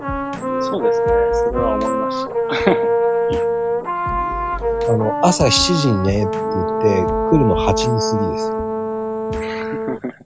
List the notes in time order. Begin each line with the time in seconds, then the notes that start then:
0.00 C#4
0.39 C4
0.78 A#3
1.52 C4
2.30 A#3
3.85 F4
4.60 A#3
5.01 D4
5.38 C#4
6.15 A3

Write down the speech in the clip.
そうですね。それは思いました。あの、朝7時にねって言って、来るの8時過ぎですよ。